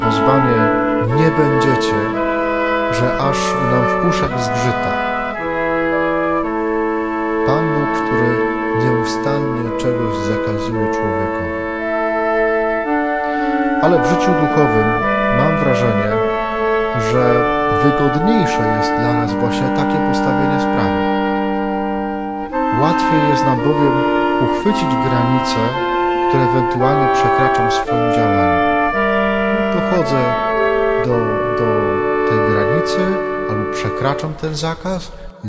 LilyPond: <<
  \new Staff \with { instrumentName = "flute" } { \time 4/4 \tempo 4 = 56 a'8 b'8 cis''4 e''4 d''4 | e''4. d''8 cis''2~ | cis''4 b'4 cis''4 e''4 | fis''2 e''2 |
fis''2 g''2~ | g''4 a''4 ais''2 | a''4 g''4 f''4 e''4~ | e''4 d''2. | }
  \new Staff \with { instrumentName = "oboe" } { \time 4/4 e'4 a'4 b'4 a'4 | b'4 gis'4 a'2~ | a'4 b'4 a'2~ | a'4 d''2 cis''4 |
d''4 a'4 ais'2~ | ais'4 c''4 ais'4 c''4~ | c''4 cis''4 d''2 | cis''4 a'2. | }
  \new Staff \with { instrumentName = "clarinet" } { \time 4/4 cis'8 d'8 e'2 fis'4 | b4 e'2.~ | e'1 | d'2 b'4 a'4~ |
a'4 d'2.~ | d'4 dis'4 f'4 c'4 | f'4 g'4 a'4 ais'4 | a'8 g'8 fis'2. | }
  \new Staff \with { instrumentName = "bassoon" } { \time 4/4 a,4 a4 gis4 fis4 | gis4 e4 a2~ | a4 gis4 a2 | d'8 cis'8 b8 a8 g4 a4 |
d4 d'4 g2~ | g4 c'4 d'4 e'4 | f'4 e'4 d'4 g4 | a4 d2. | }
>>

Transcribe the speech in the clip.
wezwanie nie będziecie, że aż nam w uszach zgrzyta. Pan Bóg, który nieustannie czegoś zakazuje człowiekowi. Ale w życiu duchowym mam wrażenie, że wygodniejsze jest dla nas właśnie takie postawienie sprawy. Łatwiej jest nam bowiem uchwycić granice, które ewentualnie przekraczam swoim działaniem. Dochodzę do, do tej granicy albo przekraczam ten zakaz i